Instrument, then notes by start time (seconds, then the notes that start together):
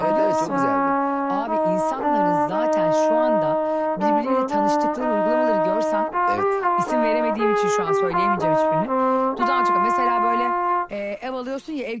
trombone
0.00 D#4
0.48 C#4
1.46 D#4
2.02 D4
2.50 D#4
3.99 D4
4.24 C4
4.48 D4
4.99 D#4
6.12 F4
6.37 G4
6.62 F4
6.88 D#4
7.38 G#4
7.85 G4
8.12 F4
8.40 D#4
8.86 C4
9.39 F4